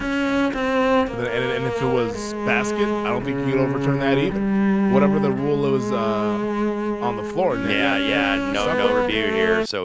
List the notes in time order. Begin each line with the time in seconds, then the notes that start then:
0.00 C#4
0.54 C4
1.07 A#3
2.14 G#3
3.22 C#3
4.30 G3
5.36 G#3
7.50 C#4
8.56 B3
9.13 A3